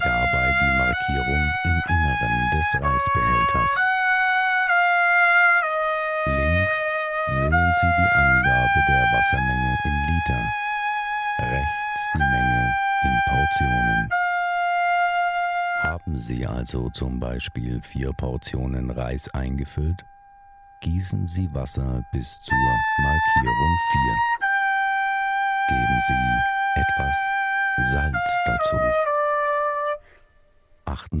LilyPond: \new Staff \with { instrumentName = "trumpet" } { \time 4/4 \tempo 4 = 64 f''4 fis''4 gis''4 cis''4 | fis''4 f''4 dis''2 | f''4 g''4 gis''2~ | gis''4 g''2 f''4~ |
f''4 g''2.~ | g''1 | a''4 ais''4 g''2~ | g''2 f''8 dis''8 d''4 | }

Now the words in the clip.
dabei die Markierung im Inneren des Reisbehälters. Links sehen Sie die Angabe der Wassermenge in Liter, rechts die Menge in Portionen. Haben Sie also zum Beispiel vier Portionen Reis eingefüllt, gießen Sie Wasser bis zur Markierung 4. Geben Sie etwas Salz dazu. Achten